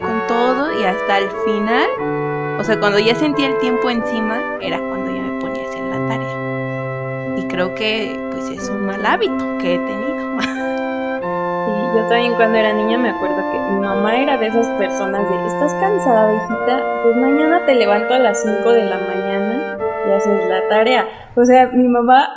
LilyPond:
<<
  \new Staff \with { instrumentName = "trumpet" } { \time 4/4 \tempo 4 = 91 cis''4 d''4 cis''4 b'4~ | b'4 c''4 d''4 e''4~ | e''1~ | e''4 d''4 e''2 |
g''4 a''2.~ | a''4 g''2 a''4~ | a''4 f''2. | g''2 e''2 | }
  \new Staff \with { instrumentName = "horn" } { \time 4/4 a'4 b'4 a'2 | gis'4 a'4 g'2~ | g'1~ | g'1 |
c''1 | d''2 c''2~ | c''4 d''2.~ | d''1 | }
  \new Staff \with { instrumentName = "trombone" } { \time 4/4 fis'4 e'2 fis'4 | e'2 d'4 c'4~ | c'1~ | c'4 g4 c'2 |
e'4 f'2.~ | f'2 e'4 f'4~ | f'2 ais'2~ | ais'2 a'2 | }
  \new Staff \with { instrumentName = "tuba" } { \time 4/4 fis4 gis4 a4 d4 | e4 a4 b4 c'4~ | c'4 c2 c'4~ | c'4 b4 c'2~ |
c'4 f2 f'8 e'8 | d'8 c'8 ais4 c'4 f4~ | f4 ais2. | g2 a2 | }
>>